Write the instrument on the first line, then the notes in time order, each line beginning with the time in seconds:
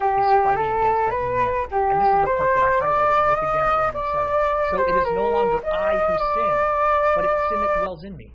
flute
0.00 G4
0.56 A4
1.10 B4
1.71 G4
2.25 C5
2.80 D5
3.35 D#5
3.93 D5
4.77 C5
5.04 A#4
5.63 D#5
6.18 D5